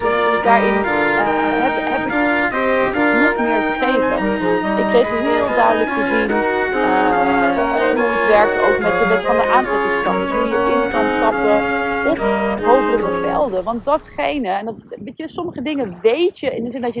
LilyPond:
<<
  \new Staff \with { instrumentName = "trumpet" } { \time 4/4 \tempo 4 = 143 d''4 dis''4 f''4 g''4~ | g''4 f''4 dis''4 f''4 | g''4. gis''8 ais''2 | b''8 ais''8 gis''2 fis''4~ |
fis''4 f''4 fis''4 gis''4 | fis''4 f''4 dis''4 cis''4~ | cis''4 fis''2 f''4~ | f''4 dis''4 c''4 cis''4 | }
  \new Staff \with { instrumentName = "saxophone" } { \time 4/4 ais'1~ | ais'2 c''4 ais'4~ | ais'4 c''4 ais'8 gis'8 dis''4~ | dis''2 cis''8 b'8 ais'4 |
gis'2 ais'8 c''8 cis''4~ | cis''8 c''8 cis''4 c''4 gis'4 | ais'8 b'8 cis''4 gis'2~ | gis'4 ais'4 gis'2 | }
  \new Staff \with { instrumentName = "cello" } { \time 4/4 f'4 g'4 f'4 dis'4~ | dis'4 f'4 g'4 f'4 | dis'1 | gis'4 f'8 dis'8 f'4 fis'4 |
dis'4 cis'4. dis'8 f'4 | fis'4 gis'4. fis'8 f'4 | cis'2 dis'4 cis'4~ | cis'4 ais4 dis'4 cis'4 | }
  \new Staff \with { instrumentName = "bassoon" } { \time 4/4 ais4 g4 d4 dis4 | dis'4 d'4 c'4 d'4 | dis'4 c'4 g8 f8 g4 | gis8 ais8 b4 cis'4 dis'4 |
c'4 cis'4 ais2 | dis4 f8 fis8 gis4 cis4 | fis8 gis8 ais4 c'4 cis'4~ | cis'4 g4 gis4 f4 | }
>>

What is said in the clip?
Dus, dus daarin uh, heb, heb ik nog meer te geven. Ik kreeg heel duidelijk te zien uh, hoe het werkt ook met de wet van de aantrekkingskracht. Dus hoe je in kan tappen op hogere velden. Want datgene, en dat, weet je, sommige dingen weet je in de zin dat je,